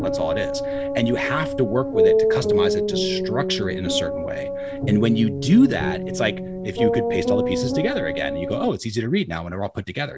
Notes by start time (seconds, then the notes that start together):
0.00 C#4
1.93 A3
2.42 G#3
2.89 F#3
3.84 C#4
4.82 C#3
5.79 F#3
6.77 A#3
7.24 B3
7.69 C#4